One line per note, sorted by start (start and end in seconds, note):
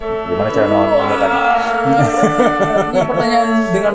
0.00 0.47 A3
0.00 3.92 A4
0.00 1.95 C#5
0.00 1.95 E5
0.47 0.96 B3
0.97 1.46 C#4
1.47 1.96 A3
1.96 2.97 D4
1.96 2.94 D5
1.96 2.94 F#5
2.94 3.92 A3
2.94 3.92 C#5
2.94 3.92 E5